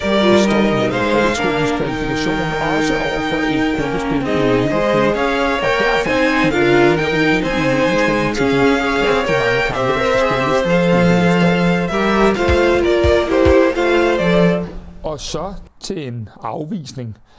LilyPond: <<
  \new Staff \with { instrumentName = "violin" } { \time 4/4 \tempo 4 = 131 d''4 dis''4 f''2 | g''1~ | g''4~ g''16 dis''2 f''8.~ | f''16 g''4 gis''4 f''4 g''8.~ |
g''16 gis''2 f''4.~ f''16~ | f''16 g''4 e''2 f''8.~ | f''2 e''4 f''4 | d''4 c''4 f''4 d''4 | }
  \new Staff \with { instrumentName = "violin" } { \time 4/4 ais'2 c''4 ais'4~ | ais'1~ | ais'4~ ais'16 gis'4 c''4 cis''8.~ | cis''4~ cis''16 c''4 ais'4.~ ais'16~ |
ais'16 c''2 gis'4 cis''8.~ | cis''4~ cis''16 c''2~ c''8.~ | c''2 ais'4 c''4 | ais'4 g'4 c''2 | }
  \new Staff \with { instrumentName = "viola" } { \time 4/4 g'8 f'8 dis'2 d'4 | dis'1~ | dis'16 cis'4 dis'4 gis'4.~ gis'16~ | gis'16 ais'4 dis'4 f'4 dis'8.~ |
dis'2~ dis'16 cis'4 gis'8.~ | gis'16 ais'4 g'8 ais'8 gis'8 g'8 a'8.~ | a'2 g'4 f'4~ | f'4 e'4 f'4 a'4 | }
  \new Staff \with { instrumentName = "cello" } { \time 4/4 g2 gis4 ais4 | dis2.~ dis16 dis'8.~ | dis'16 ais4 c'4 gis4 cis'8.~ | cis'16 ais4 c'4 d'4 dis'8.~ |
dis'16 c'4 gis4 cis'4. c'16~ | c'16 ais4 c'2 f8.~ | f2 g4 a4 | ais2 a4 f4 | }
>>